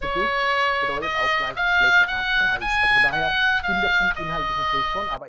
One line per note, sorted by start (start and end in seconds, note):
0.01 1.01 C#5
1.01 1.53 D#5
1.56 2.07 F5
2.07 2.58 F#5
2.60 3.12 G#5
3.12 3.62 F#5
3.62 4.14 F5
4.15 5.17 D#5